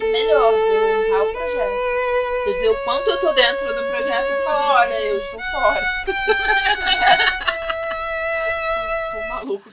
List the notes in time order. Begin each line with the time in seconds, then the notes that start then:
0.00 A4
1.34 B4
2.70 C#5
5.37 F#5
6.06 G5
6.74 F#5
7.44 E5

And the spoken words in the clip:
melhor de eu honrar o projeto, de eu dizer o quanto eu tô dentro do projeto, é falar, olha, eu estou fora. por, por maluco